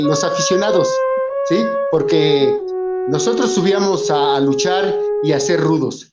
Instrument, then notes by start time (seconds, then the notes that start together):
horn
0.01 C#5
0.65 C5
1.28 C#5
1.95 G#4
2.58 F#4
3.87 G#4